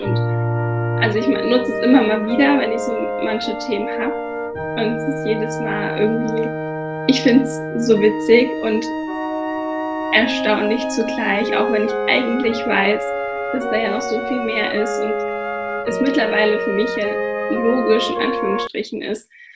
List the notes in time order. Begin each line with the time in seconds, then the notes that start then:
0.00 A#2 D4 F4 A#4
1.14 G3 D#4 A#4 D#5
2.26 G#3 C5 F5
3.40 A#3 D4 A#4
4.54 D#3 D#4 G5
7.92 D#4 A#5
9.06 F#4 D#5
10.19 C4 D#4 G#5
11.31 G#3 G#4 C5
11.88 F#5
12.43 C#4 C#5
12.50 F5
13.58 A#3 F#4 F#5
14.71 G#3 G#4 F5
15.85 F#3 A#4 D#5
17.00 G#3 G#4 C5
17.53 F4
18.12 A#3 A#4 C#5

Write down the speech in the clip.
Und also ich nutze es immer mal wieder, wenn ich so manche Themen habe. Und es ist jedes Mal irgendwie, ich finde es so witzig und erstaunlich zugleich, auch wenn ich eigentlich weiß, dass da ja noch so viel mehr ist und es mittlerweile für mich ja logisch in Anführungsstrichen ist,